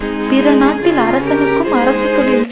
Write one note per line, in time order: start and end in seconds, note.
0.00 0.80 G#3
0.00 0.82 C4
0.00 0.81 D#4
0.00 1.22 G#4
0.80 1.62 C#3
0.80 1.66 C#4
0.80 1.22 F4
1.23 1.64 G4
1.23 1.63 A#4
1.63 2.44 G#3
1.63 2.44 D#4
1.63 2.44 G#4
1.63 2.44 C5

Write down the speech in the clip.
பிற நாட்டில் அரசனுக்கும் அரச தொழில்